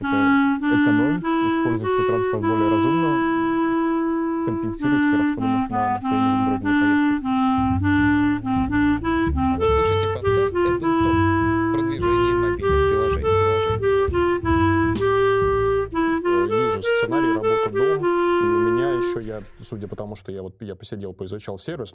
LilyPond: \new Staff \with { instrumentName = "clarinet" } { \time 4/4 \tempo 4 = 100 cis'4 d'4 e'4 fis'4 | e'1 | d'4 c'8 b8 c'4 d'4 | c'4 d'4 c'8 d'8 e'8 c'8 |
a'4 g'8 f'8 e'2 | f'4 g'4 a'4 g'8 f'8 | e'4 g'4. e'8 f'8 a'8 | ais'8 e'8 a'8 g'8 f'2 | }